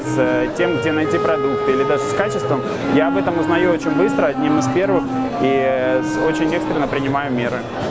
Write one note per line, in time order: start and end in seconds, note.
0.00 0.50 D#4
0.55 1.01 A#4
1.01 2.78 G#4
2.79 3.29 C#4
3.29 3.78 D#4
3.78 4.29 C#4
4.29 4.80 C4
4.80 5.05 C#4
5.05 5.29 C4
5.29 5.79 A#3
5.79 6.80 D#4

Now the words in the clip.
с э, тем, где найти продукты или даже с качеством, я об этом узнаю очень быстро, одним из первых, и э, очень экстренно принимаю меры.